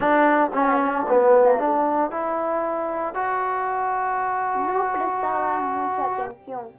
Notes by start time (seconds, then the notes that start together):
0.00 D4
0.53 C#4
1.08 B3
1.58 D4
2.11 E4
3.14 F#4